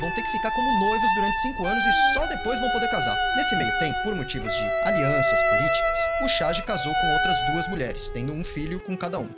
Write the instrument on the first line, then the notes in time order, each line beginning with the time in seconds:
violin
0.00 A5
1.64 G5
2.21 F#5
4.45 E5
6.66 F#5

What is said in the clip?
Vão ter que ficar como noivos durante 5 anos e só depois vão poder casar. Nesse meio tempo, por motivos de alianças políticas, o Shah casou com outras duas mulheres, tendo um filho com cada um.